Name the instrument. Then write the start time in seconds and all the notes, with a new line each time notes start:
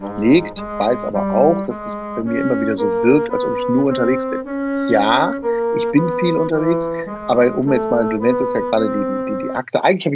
bassoon
0.00 G#2
0.56 G#3
1.13 G3
1.68 G#3
2.24 C#4
2.77 A#3
3.29 B3
3.89 C4
4.44 C#4
5.42 A#3
5.94 B3
6.52 E3
7.05 G#3
7.66 A3
8.19 B3
8.74 C4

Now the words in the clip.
legt, weiß aber auch, dass das bei mir immer wieder so wirkt, als ob ich nur unterwegs bin. Ja, ich bin viel unterwegs, aber um jetzt mal, du nennst es ja gerade die, die, die Akte, eigentlich habe